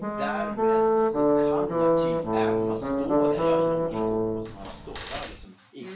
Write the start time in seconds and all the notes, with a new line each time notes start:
0.00 G#3
0.56 A3
1.12 D3
1.68 E3
2.22 A2
2.80 C#3
3.07 D3
3.36 E3
3.90 A2